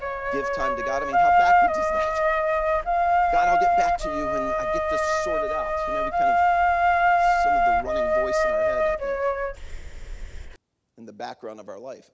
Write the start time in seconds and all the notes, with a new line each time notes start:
0.00 C#5
1.12 F5
1.67 D#5
2.84 F5
3.99 D#5
6.11 F5
7.84 D#5
8.98 C#5